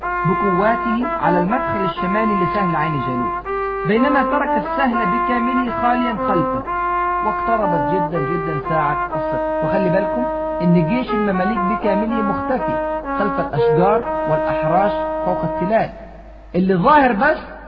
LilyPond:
\new Staff \with { instrumentName = "trombone" } { \time 4/4 \tempo 4 = 122 f'2 e'8 d'8 e'4 | f'2. g'4 | c'4 d'8 e'8 f'4. e'8~ | e'8 c'4 f'2 d'8~ |
d'8 g'4 f'4 dis'4.~ | dis'2~ dis'8 gis'8 fis'8 f'8 | dis'8 cis'4 dis'4 cis'4 ais8~ | ais8 dis'2.~ dis'8 | }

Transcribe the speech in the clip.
بقواته على المدخل الشمالي لسهل عين جالوت بينما ترك السهل بكامله خاليا خلفه واقتربت جدا جدا ساعة الصفر. وخلي بالكم إن جيش المماليك بكامله مختفي خلف الأشجار والأحراش فوق التلال. اللي ظاهر بس